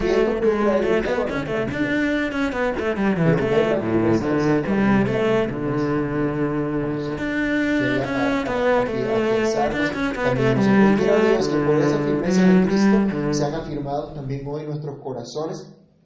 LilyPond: \new Staff \with { instrumentName = "cello" } { \time 4/4 \tempo 4 = 142 a4 gis4 a8 b8 cis'8 a8 | d'4. cis'8 b8 a8 g8 e8 | a4 a,4 d4 g4 | a4 d2.~ |
d4 d'2 cis'4 | b4 a2 d'8 cis'8 | b8 a8 g4 a4 d4~ | d4 fis4 g4 d4 | }